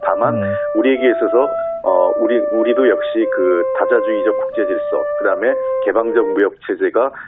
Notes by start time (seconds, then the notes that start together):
0.00 D5
0.93 E5
1.84 D5
3.20 C5
4.52 D5
5.45 C5
5.95 A#4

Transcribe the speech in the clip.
다만 음. 우리에게 있어서 어 우리 우리도 역시 그 다자주의적 국제 질서 그 다음에 개방적 무역 체제가